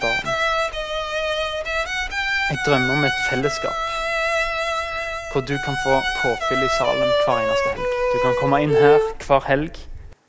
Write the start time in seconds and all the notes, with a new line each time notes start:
0.00 G5
0.25 E5
0.72 D#5
1.65 E5
1.86 F#5
2.11 G5
2.53 F#5
3.42 E5
5.50 F#5
6.39 E5
6.83 D5
7.29 C#5
7.76 B4
8.67 A4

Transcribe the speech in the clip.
barn. Jeg drømmer om et fellesskap hvor du kan få påfyll i Salem hver eneste helg. Du kan komme inn her hver helg